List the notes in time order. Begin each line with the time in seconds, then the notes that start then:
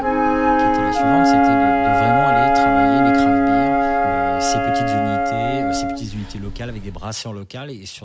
0.00 C4 D#4 G#4 G#5
0.94 C#4 F5